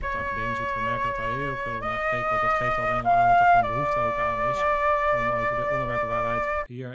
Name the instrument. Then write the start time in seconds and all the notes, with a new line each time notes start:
flute
0.02 C#5
1.81 D#5
3.04 F5
3.62 D5